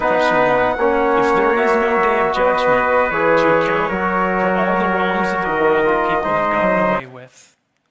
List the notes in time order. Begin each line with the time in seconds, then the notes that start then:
0.00 B3 D#4 B4 F#5
0.77 A#3 C#4 C#5
1.56 F#4 E5
2.33 B3 B4 D#5
3.10 E3 G#4 C#5
3.88 F#3 F#4 A#4
5.44 D#3 D#5
5.85 F4
6.22 G#3 D#4 C5
6.61 F#3